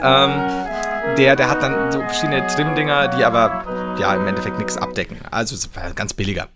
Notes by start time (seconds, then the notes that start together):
0.00 F#3 C#4 A#4 F#5
0.63 G#3 B3 G#4 E5
1.01 A#3 C#4
1.33 B3 D#4 F#4 D#5
1.67 A#3 C#4
1.98 G#3 B3 G#4
2.31 F#3
2.62 E3 C#5
2.97 F#3 A#3 F#4
3.30 E4
3.64 B2 F#3 D#4 B4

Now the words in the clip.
ähm, der, der hat dann so verschiedene Trim-Dinger, die aber ja im Endeffekt nichts abdecken. Also es war ganz billiger.